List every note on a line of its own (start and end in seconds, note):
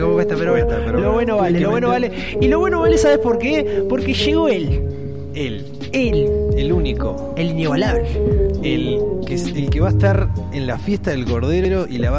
0.00 0.45 G#3
0.45 0.90 A#3
0.90 1.37 B3
1.38 1.85 F3
1.85 2.31 F#3
2.32 2.79 G#3
2.79 3.26 A3
3.26 3.49 A#3
3.49 3.72 G#3
3.72 4.17 G3
4.17 4.62 G#3
4.62 6.02 C#3
6.05 6.98 G#3
6.98 7.67 C#4
7.67 7.88 C4
7.88 8.12 A#3
8.13 8.35 G#3
8.35 8.59 G3
8.61 8.84 D#3
8.85 9.08 G#3
9.08 9.30 F#3
9.30 9.53 F3
9.53 9.76 C#3
9.78 10.25 G#2